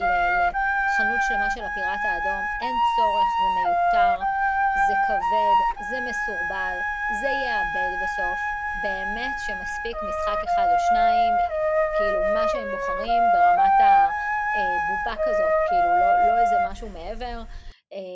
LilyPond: \new Staff \with { instrumentName = "flute" } { \time 4/4 \tempo 4 = 115 f''4 g''2 gis''4~ | gis''4 ais''2 f''4 | g''2 ais''4 gis''4~ | gis''1~ |
gis''2. dis''4 | f''2 dis''2 | cis''4 f''4 g''4 gis''4~ | gis''4 dis''4 f''2 | }